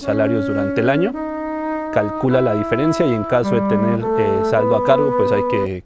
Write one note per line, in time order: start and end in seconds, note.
0.00 1.12 C#4
1.12 2.25 D#4
2.29 3.42 E4
3.42 3.98 G3
4.00 4.54 A3
4.54 5.67 B3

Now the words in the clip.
salarios durante el año, calcula la diferencia y en caso de tener eh, saldo a cargo, pues hay que